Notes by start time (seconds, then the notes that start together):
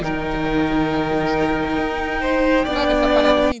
0.00 D#3 D#4 A#4 G5
1.76 D#4
2.21 C5
2.64 B3 D4 D5